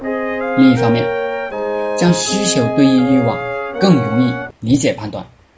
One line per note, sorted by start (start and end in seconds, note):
0.00 0.75 C4
0.00 0.75 G#4
0.00 0.77 C5
0.00 0.40 D#5
0.40 0.76 F5
0.75 1.50 A#3
0.75 1.50 A#4
0.75 1.50 C#5
0.75 1.51 G5
1.50 2.25 G#3
1.50 2.25 D#4
1.50 2.25 C5
1.50 2.98 G#5
2.25 3.01 C4
2.25 3.75 G#4
2.25 2.98 D#5
2.98 3.72 C#4
2.98 4.48 C#5
2.98 3.73 F5
3.72 4.47 A#3
3.72 4.50 C#4
3.72 4.48 F#5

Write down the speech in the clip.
另一方面，将需求对应欲望更容易理解判断。